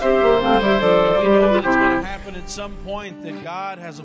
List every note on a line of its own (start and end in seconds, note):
0.00 0.22 C4
0.00 0.39 G4
0.00 1.41 C5
0.00 0.41 E5
0.22 0.42 A#3
0.39 0.60 A3
0.39 0.59 C4
0.39 0.61 F5
0.60 0.80 G3
0.60 0.79 G4
0.60 0.80 E5
0.79 1.21 F3
0.79 1.20 A4
0.79 1.61 D5
1.21 1.62 G3
1.21 1.50 G4
1.41 1.61 B4
1.50 1.60 F4
1.62 2.03 C3
1.62 2.03 E4
1.62 2.03 G4
1.62 2.04 C5